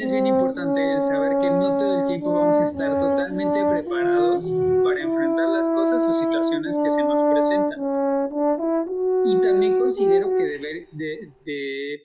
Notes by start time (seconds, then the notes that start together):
0.00 C4
0.53 C#4
2.19 D4
2.72 C#4
3.29 D4
3.85 F4
4.43 F#4
4.98 E4
6.63 D4
7.74 C#4
8.30 D4
8.58 E4
8.86 F#4
9.96 G4
10.23 F#4